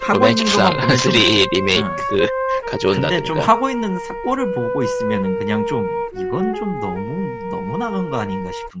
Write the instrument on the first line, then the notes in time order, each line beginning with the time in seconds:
flute
0.00 C5
1.73 C#5
2.17 C5
2.61 A#4
4.36 B4
5.23 A#4
6.11 F#4
6.53 G#4
6.95 A#4